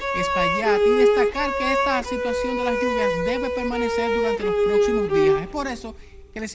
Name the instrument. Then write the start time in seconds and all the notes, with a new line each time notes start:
violin
0.00 C#5
0.63 G#4
1.34 C#5
2.04 B4
3.71 A#4
4.40 G#4
5.09 G4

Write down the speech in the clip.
Espaillat, y destacar que esta situación de las lluvias debe permanecer durante los próximos días. Es por eso que les